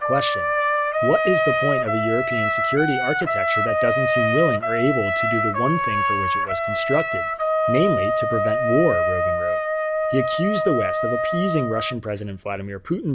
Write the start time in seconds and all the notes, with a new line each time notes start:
0.00 D5
0.92 D#5
1.86 E5
2.77 F#5
3.25 E5
3.67 D#5
4.61 E5
5.53 C#5
6.47 E5
7.38 D#5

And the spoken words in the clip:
question What is the point of a European security architecture that doesn't seem willing or able to do the one thing for which it was constructed, namely to prevent war? Rogin wrote. He accused the West of appeasing Russian President Vladimir Putin